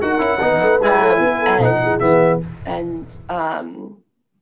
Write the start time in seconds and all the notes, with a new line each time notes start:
0.00 D#4 F#4 A#4 F#5
0.18 C#4 E4
0.40 B3 D#4 B4
0.61 A3
0.80 G#3 E4 G#5
0.98 A3 C#5
1.19 B3 B4
1.38 A4
1.58 B2 D#4 F#5
1.82 G#4
1.99 E3 B3 E5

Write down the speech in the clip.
Uh, um, and and um,